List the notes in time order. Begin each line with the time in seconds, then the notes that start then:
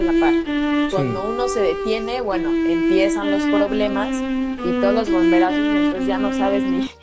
0.00 E4
0.46 D4
0.91 G4
2.32 E4
3.21 D4
3.66 C4
4.57 B3
5.07 E4
5.48 D4
5.95 C4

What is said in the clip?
la par. Cuando uno se detiene, bueno, empiezan los problemas y todos los bomberazos y entonces ya no sabes ni,